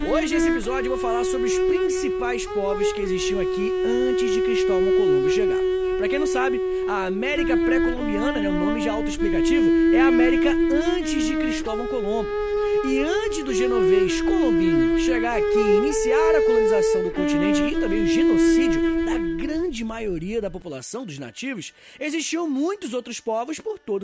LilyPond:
\new Staff \with { instrumentName = "viola" } { \time 4/4 \tempo 4 = 98 dis'8 e'8 fis'2. | gis'4 fis'2.~ | fis'1 | e'4 d'2 e'4~ |
e'2 dis'4 gis'4~ | gis'2 fis'4 e'4~ | e'4 gis'4 a'2 | d'4 e'2. | }